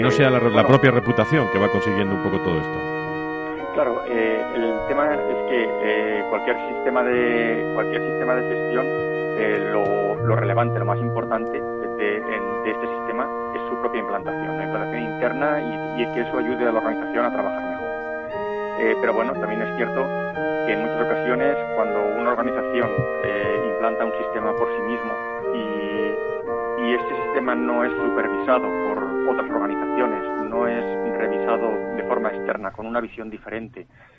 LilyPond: <<
  \new Staff \with { instrumentName = "trumpet" } { \time 4/4 \tempo 4 = 59 dis''4 d''4 dis''4. fis''8~ | fis''4 f''2 dis''4~ | dis''2 d''2~ | d''2 g''2~ |
g''2 ais''4 gis''4 | g''4 f''4 dis''2 | d''4 dis''4 d''8 c''8 ais'4 | c''8 ais'8 a'4 g'2 | }
  \new Staff \with { instrumentName = "horn" } { \time 4/4 b'4 ais'2. | dis''8 cis''8 b'4 ais'8 gis'8 fis'4~ | fis'2 f'2 | ais'1~ |
ais'4 dis''2~ dis''8 d''8 | dis''4 d''4 c''2 | ais'2~ ais'8 a'8 g'4 | a'8 g'8 fis'4 d'2 | }
  \new Staff \with { instrumentName = "trombone" } { \time 4/4 gis'8 fis'8 f'4 fis'4. f'8 | dis'2 d'4 ais4~ | ais1 | f'2 dis'2~ |
dis'2 gis'8 g'8 gis'4 | ais'4. gis'8 g'4 f'4~ | f'4 g'4 f'4 g'8 f'8 | dis'8 g'8 d'4 ais2 | }
  \new Staff \with { instrumentName = "tuba" } { \time 4/4 gis4 ais4 dis4 dis'8 cis'8 | b8 ais8 gis4 ais4 dis4~ | dis2 ais,4 ais4~ | ais2 dis2 |
dis'8 d'8 c'8 ais8 gis8 g8 f4 | dis4 ais4 c'8 ais8 a4 | ais4 g8 a8 ais4 dis'8 d'8 | c'4 d'4 g2 | }
>>